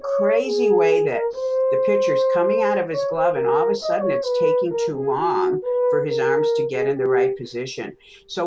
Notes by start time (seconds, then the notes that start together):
0.00 C#5
0.43 G#4
1.10 A#4
1.33 C5
2.91 C#5
3.15 C5
3.35 A#4
3.82 D#5
4.00 C#5
4.23 B4
4.70 A#4
4.94 G#4
5.18 F#4
5.62 B4
6.07 A#4
6.73 G#4
6.95 G4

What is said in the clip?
crazy way that the pitcher's coming out of his glove and all of a sudden it's taking too long for his arms to get in the right position. So